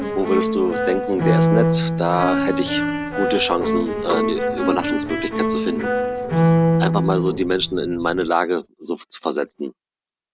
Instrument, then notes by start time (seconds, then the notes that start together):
double bass
0.00 G#3
0.24 A3
0.70 B3
1.20 E3
2.18 C#4
2.67 D4
3.11 B3
3.63 A3
3.85 G#3
4.12 A3
4.36 B3
4.57 C#4
4.81 D4
5.09 E4
5.31 A3
5.82 B3
6.31 E3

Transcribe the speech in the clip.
Wo würdest du denken, der ist nett, da hätte ich gute Chancen, äh, eine Übernachtungsmöglichkeit zu finden? Einfach mal so die Menschen in meine Lage so zu versetzen.